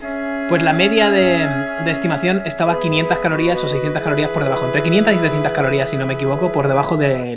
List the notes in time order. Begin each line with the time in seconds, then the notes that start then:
0.00 C#4 G#4 E5
2.62 B3 G#4 B4
3.30 F#4 D#5
3.95 E3 G#4 E5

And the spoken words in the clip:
Pues la media de, estimación estaba 500 calorías o 600 calorías por debajo, entre 500 y 700 calorías, si no me equivoco, por debajo de